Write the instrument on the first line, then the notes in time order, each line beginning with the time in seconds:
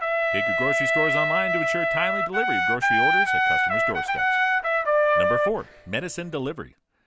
trumpet
0.00 E5
2.32 F#5
2.80 G5
3.26 F#5
3.69 E5
3.94 F#5
4.07 G5
4.16 F#5
4.63 E5
4.85 D5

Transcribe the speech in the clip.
Take your grocery stores online to ensure timely delivery of grocery orders at customers' doorsteps. Number 4. Medicine delivery.